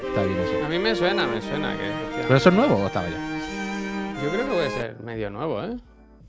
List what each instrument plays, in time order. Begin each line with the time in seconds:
0.00 cello C4, viola D#4, violin G4 C5
0.36 violin A4
0.69 cello A#3, viola F4, violin A#4 D5
1.05 cello G#3
1.40 cello G3, viola D#4, violin D#5
1.74 cello D#3
2.07 cello A#3, violin F5
2.46 viola D4
2.76 cello D#3, viola D#4, violin G5
3.48 cello G3
4.14 cello G#3, violin C5 F5
4.49 violin G#5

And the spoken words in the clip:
Está bien eso. A mí me suena, me suena que efectivamente. ¿Pero eso es nuevo o estaba ya? Yo creo que puede ser medio nuevo, ¿eh?